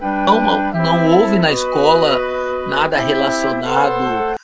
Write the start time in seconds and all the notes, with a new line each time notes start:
0.00 G3 D4 B4 G5
0.72 C4 E4 G4 E5
1.09 A4
1.44 B3 F#4 B4 D#5
2.90 C4 E4 G4 E5
3.63 B3 A4 C5 F#5
4.04 A3